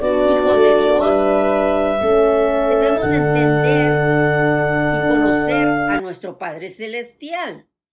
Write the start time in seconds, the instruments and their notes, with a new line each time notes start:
0.00 tuba B3, horn D4, viola F#4, clarinet D5
0.51 tuba A3
1.00 tuba G3, viola B4, clarinet E5
2.01 tuba A3, horn C#4, viola A4
3.00 tuba D3, horn D4, clarinet F#5
4.99 tuba D4
5.50 clarinet F5